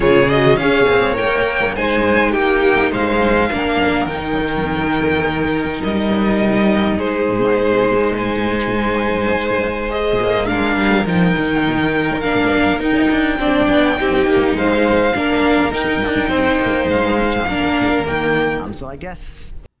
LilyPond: <<
  \new Staff \with { instrumentName = "violin" } { \time 4/4 \tempo 4 = 103 cis''8 dis''8 f''4 g''4 gis''4 | g''4 f''2 g''4~ | g''2 dis''2 | c''2 gis''2~ |
gis''4 dis''4 f''4 g''4~ | g''4 f''4 g''2~ | g''4 f''2 g''4~ | g''4 f''2 g''4 | }
  \new Staff \with { instrumentName = "violin" } { \time 4/4 gis'4 cis''2 c''4 | g'4 c''4 ais'2~ | ais'1 | gis'2 c''2~ |
c''2 ais'2~ | ais'2. d''4 | g'4 c''4 ais'2 | c''2 ais'2 | }
  \new Staff \with { instrumentName = "viola" } { \time 4/4 f'8 fis'8 gis'4 ais'4 dis'4~ | dis'2 d'4 dis'4~ | dis'1~ | dis'1~ |
dis'4 gis'4 d'4 dis'4~ | dis'4 d'4 dis'4 d'4 | dis'2 d'4 dis'4~ | dis'2 d'4 ais4 | }
  \new Staff \with { instrumentName = "cello" } { \time 4/4 cis4 cis'8 c'8 ais4 gis4 | ais4 gis4 ais4 dis4~ | dis2 g2 | gis1~ |
gis4. ais8 gis8 g8 f8 dis8~ | dis4 ais4 dis'8 d'8 c'8 b8 | c'8 ais8 gis4 ais4 dis'8 d'8 | c'8 ais8 gis4 ais4 dis4 | }
>>